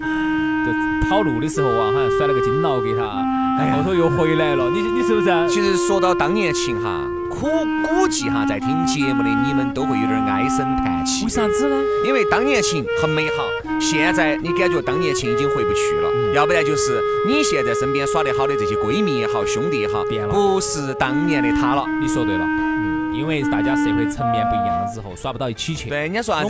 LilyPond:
\new Staff \with { instrumentName = "clarinet" } { \time 4/4 \tempo 4 = 77 dis'2 g'2 | c'4 f'2.~ | f'4. dis'4 cis'8 c'8 cis'8~ | cis'8 c'2 gis'4.~ |
gis'8 ais'4 dis'4 f'8 fis'8 gis'8~ | gis'1~ | gis'2. d'4 | dis'2 d'4 ais4 | }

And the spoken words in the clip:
就跑路的时候啊，好像甩了个金劳给他，后头又回来了。你你是不是？其实说到当年情哈，估估计哈，在听节目的你们都会有点唉声叹气。为啥子呢？因为当年情很美好，现在你感觉当年情已经回不去了。要不然就是你现在身边耍得好的这些闺蜜也好，兄弟也好，变了，不是当年的他了。你说对了，嗯，因为大家社会层面不一样了之后，耍不到一起去。对，人家说啥子？